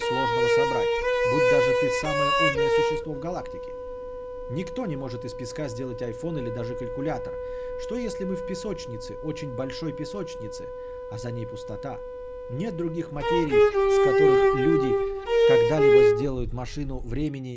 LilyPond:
\new Staff \with { instrumentName = "violin" } { \time 4/4 \tempo 4 = 118 ais'2 b'2 | cis''4 ais'4 b'2~ | b'1~ | b'1~ |
b'1~ | b'1~ | b'2 ais'8 gis'8 g'4~ | g'2 ais'4 gis'4 | }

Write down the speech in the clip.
сложного собрать будь даже ты самое умное существо в галактике. Никто не может из песка сделать iPhone или даже калькулятор. Что если мы в песочнице, очень большой песочнице, а за ней пустота? Нет других материй, с которых люди когда-либо сделают машину времени